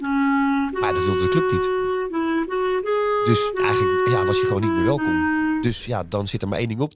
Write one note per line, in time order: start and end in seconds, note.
0.00 0.71 C#4
0.72 2.10 F#4
2.10 2.45 E4
2.47 2.82 F#4
2.83 3.53 G#4
3.53 4.58 F#4
4.58 4.93 E4
4.94 5.65 D#4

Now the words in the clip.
Maar dat wilde de club niet. Dus eigenlijk ja, was hij gewoon niet meer welkom. Dus ja, dan zit er maar één ding op.